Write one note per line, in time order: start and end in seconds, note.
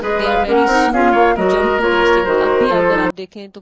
0.00 0.46 G#3
0.00 0.44 G#4
0.00 0.46 B4
0.00 0.24 D#5
0.24 0.46 F5
0.46 0.66 A#3
0.46 0.68 C#4
0.46 0.92 A#4
0.46 0.92 F#5
0.66 0.88 C4
0.66 0.91 D#4
0.92 1.14 C#4
0.92 1.36 F4
0.92 1.11 G#4
0.92 1.36 F5
1.11 1.36 A#3
1.11 1.34 C#5
1.35 1.57 F#3
1.35 1.80 F#4
1.35 2.68 A#4
1.35 1.81 D#5
1.57 1.79 G#3
1.80 2.24 A#3
1.80 2.24 F4
1.80 2.24 C#5
2.24 2.70 D#3
2.24 2.69 F#4
2.24 3.10 C5
2.69 3.10 F3
2.69 2.90 F4
2.69 3.10 A4
2.90 3.10 D#4